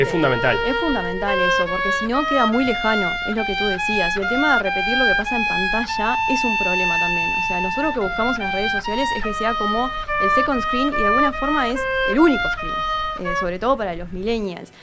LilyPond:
\new Staff \with { instrumentName = "oboe" } { \time 4/4 \tempo 4 = 143 ais'2. c''4 | cis''4 dis''4 f''2 | g''4 gis''4 f''4 g''4~ | g''8 gis''4. a''2~ |
a''2. f''4 | g''4 ais''4 dis''2 | d''4 dis''4 d''4 dis''4 | c''4 f''4 dis''4. cis''8 | }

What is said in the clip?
Es fundamental. Es fundamental eso, porque si no queda muy lejano, es lo que tú decías. Y el tema de repetir lo que pasa en pantalla es un problema también. O sea, nosotros lo que buscamos en las redes sociales es que sea como el second screen y de alguna forma es el único screen. Eh, sobre todo para los millennials.